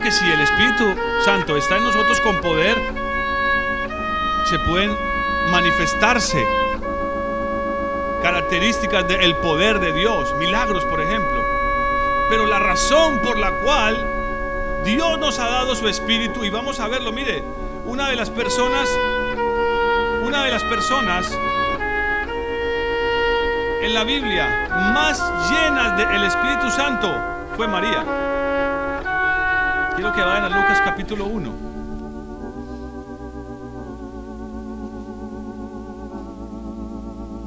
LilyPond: \new Staff \with { instrumentName = "oboe" } { \time 4/4 \tempo 4 = 62 gis'4 ais'8 cis''4 c''8 cis''4 | dis''4 cis''4. c''8 cis''4~ | cis''1~ | cis''1~ |
cis''2. b'4 | ais'4 dis''4 cis''8 gis'8 ais'4~ | ais'4 gis'8 fis'8 f'2~ | f'8 dis'8 cis'4 fis'4 f'8 g'8 | }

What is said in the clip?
que si el Espíritu Santo está en nosotros con poder, se pueden manifestarse características del poder de Dios, milagros por ejemplo. Pero la razón por la cual Dios nos ha dado su espíritu y vamos a verlo, mire, una de las personas, una de las personas en la Biblia más llenas del Espíritu Santo fue María. Quiero que vayan a Lucas capítulo 1.